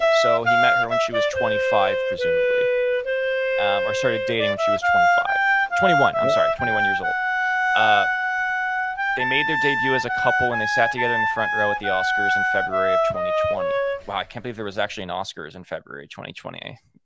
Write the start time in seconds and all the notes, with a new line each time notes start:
0.00 E5
0.45 F5
0.89 E5
1.12 D5
1.33 C5
2.18 B4
3.04 C5
4.38 D5
4.57 E5
4.81 F5
5.25 G5
5.69 F5
6.12 E5
6.57 G5
7.01 F#5
8.96 G5
9.18 A5
10.07 F#5
10.50 G#5
10.95 A5
11.35 G#5
11.82 F#5
12.70 E5
13.13 D#5
13.56 C#5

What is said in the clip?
So he met her when she was 25, presumably, um, or started dating when she was 25, 21. I'm sorry, 21 years old. Uh, they made their debut as a couple when they sat together in the front row at the Oscars in February of 2020. Wow, I can't believe there was actually an Oscars in February 2020.